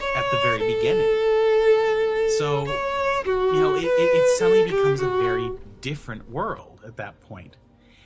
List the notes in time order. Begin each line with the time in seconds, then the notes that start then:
0.00 C#5
0.58 A4
2.66 C#5
3.25 F#4
3.83 B4
4.39 A4
4.70 G4
4.98 F#4